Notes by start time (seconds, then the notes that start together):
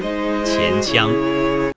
0.00 G#3 D#4 C5 D#5
0.43 E4
0.63 F#4
0.86 C#3 E4 G#4 C#5